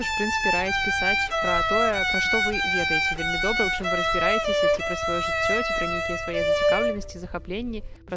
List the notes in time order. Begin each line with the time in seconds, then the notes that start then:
0.00 A5
0.65 G5
1.30 E5
1.93 F#5
2.51 G5
3.18 F#5
3.83 E5
4.44 D5
4.79 E5
6.33 D5